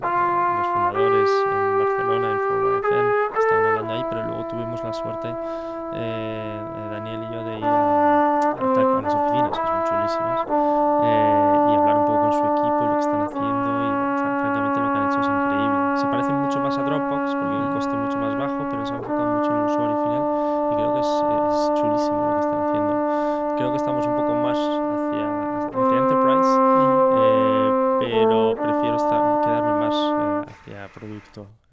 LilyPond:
\new Staff \with { instrumentName = "trombone" } { \time 4/4 \tempo 4 = 63 f'4 g'2 gis'8 a'8 | e'1 | d'4 c'8 d'8 e'4 d'4~ | d'2 cis'2~ |
cis'1 | d'1~ | d'2. c'4~ | c'4. a8 d'2 | }